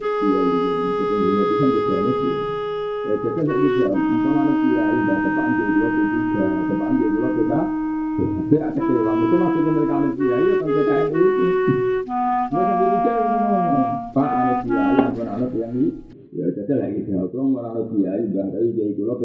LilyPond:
\new Staff \with { instrumentName = "clarinet" } { \time 4/4 \tempo 4 = 127 gis'1~ | gis'2.~ gis'16 fis'8.~ | fis'16 dis'2.~ dis'8.~ | dis'1~ |
dis'2~ dis'8 e'4.~ | e'4. fis'4 gis'4 fis'8~ | fis'4. b4 ais4.~ | ais2 b4 cis'4 | }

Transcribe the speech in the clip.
dia dia itu dino itu kan dua dia ya jadi saya gitu ampun anak kiai bahasa depan di pulau P tiga depan di pulau tapi agak kecewa itu maksudnya mereka anak kiai ya kan PKN itu Gue yang ketiga ini ngono, Pak anak kiai, ampun anak yang ini, ya jadi lagi jawab, kalau anak kiai, bahasa kiai pulau